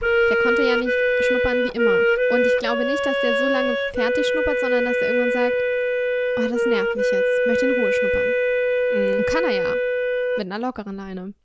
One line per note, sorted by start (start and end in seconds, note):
0.01 0.84 A#4
0.84 1.71 B4
1.75 2.17 A#4
2.17 2.60 B4
2.62 3.93 C#5
3.94 6.52 B4
6.52 6.96 A#4
6.96 10.43 B4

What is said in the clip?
Der konnte ja nicht schnuppern wie immer. Und ich glaube nicht, dass der so lange fertig schnuppert, sondern dass er irgendwann sagt, oh, das nervt mich jetzt, möchte in Ruhe schnuppern. Mhm. Und kann er ja. Mit einer lockeren Leine.